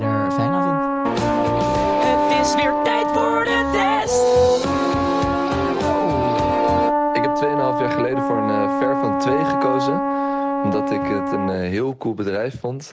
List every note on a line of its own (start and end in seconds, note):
0.00 1.15 C#4
1.19 3.45 D4
3.45 4.02 C#4
4.03 4.60 B3
4.60 5.76 C#4
5.79 8.09 D4
8.09 11.55 C#4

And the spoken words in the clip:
er fijn aan vindt. Het is weer tijd voor de test. Ik heb 2,5 jaar geleden voor een eh Fairphone 2 gekozen. Omdat ik het een eh, heel cool bedrijf vond.